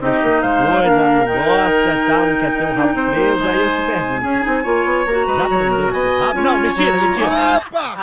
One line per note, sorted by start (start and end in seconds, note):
0.00 0.21 C4
0.00 0.83 D#4
0.00 0.42 G4
0.00 0.42 D#5
0.22 0.42 A#3
0.42 0.83 G#3
0.42 0.82 C5
0.42 1.26 F5
0.82 1.25 A#3
0.82 1.25 D4
0.82 2.94 A#4
1.26 2.53 D#3
1.26 4.20 D#4
1.26 3.37 G5
2.53 2.74 D#4
2.75 2.94 D4
2.94 3.14 C4
2.94 4.21 C5
3.14 3.35 A#3
3.38 4.23 G#3
3.38 5.06 G#5
4.20 4.41 C#4
4.20 4.44 C#4
4.20 4.63 G#4
4.41 4.65 C4
4.41 4.62 D#4
4.63 4.84 A#3
4.63 5.06 F4
4.63 5.26 C#5
4.84 5.05 B3
5.05 5.27 A#3
5.05 6.32 F#4
5.05 5.90 A#5
5.26 5.48 G#3
5.26 5.47 B4
5.49 5.92 F#3
5.49 5.71 C#5
5.71 5.92 A#4
5.90 6.32 B3
5.90 6.35 D#5
5.90 6.75 G#5
6.32 6.74 C#4
6.32 6.75 F4
6.32 7.37 C#5
6.75 7.18 F#3
6.75 6.98 F#4
6.75 7.18 A#5
6.98 7.16 F4
7.16 7.59 G#3
7.16 7.58 D#4
7.16 7.59 G#5
7.37 7.58 C5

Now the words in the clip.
desse tipo de coisa, ela não gosta e tal, não quer ter o rabo preso. Aí eu te pergunto, já prenderam o seu rabo? Não, mentira, mentira. Opa!